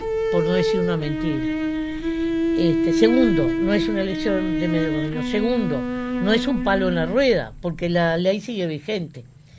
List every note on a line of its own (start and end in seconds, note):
0.00 0.99 A4
0.99 2.02 D#4
2.02 4.08 E4
4.08 5.12 D#4
5.13 7.19 B3